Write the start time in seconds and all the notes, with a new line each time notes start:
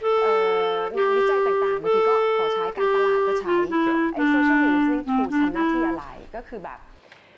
0.00 A4
0.93 G4
1.81 A4
2.76 G4
3.44 F4
3.68 E4
4.14 D4
5.04 C4
5.28 D4
5.52 E4